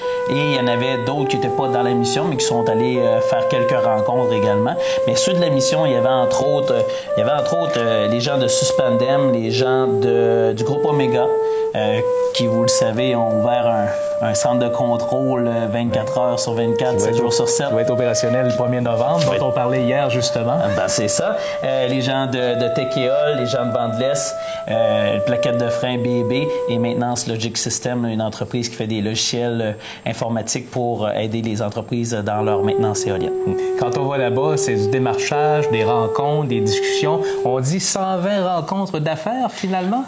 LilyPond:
\new Staff \with { instrumentName = "horn" } { \time 4/4 \tempo 4 = 51 b'4 g'4 a'8 c''4 b'8 | c''2 d''4 c''4 | g'4 a'4 b'8 c''8 d''4~ | d''4. c''8 ais'4 dis''4 |
d''2. e''4~ | e''4 d''4 b'4 a'4~ | a'2.~ a'8 g'8 | fis'4 g'4 a'4 g'4 | }